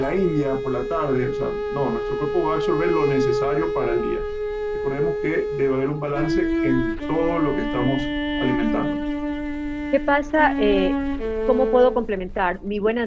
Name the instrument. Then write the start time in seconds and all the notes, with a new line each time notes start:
viola
0.00 G#4
6.13 E4
6.99 D4
10.34 C#4
11.19 A3